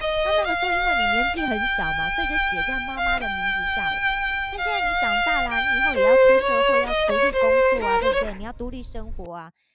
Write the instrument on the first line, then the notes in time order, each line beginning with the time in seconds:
violin
0.00 D#5
0.44 F5
1.36 G5
2.97 F5
3.21 G5
4.57 F5
5.50 G5
5.95 C5
6.41 C#5
6.86 D#5
7.09 C#5
7.32 C5
7.81 A#4
8.02 C5
8.13 C#5